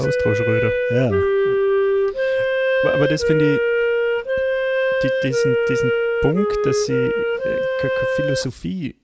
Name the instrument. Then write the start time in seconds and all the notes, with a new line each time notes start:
clarinet
0.00 B4
1.09 G4
2.13 C5
3.19 A#4
4.24 C5
5.30 A#4
6.33 G#4
6.86 A#4
7.38 C5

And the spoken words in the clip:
Austro Schröder. Ja. Aber das finde ich, die, diesen, diesen Punkt, dass sie äh, keine Philosophie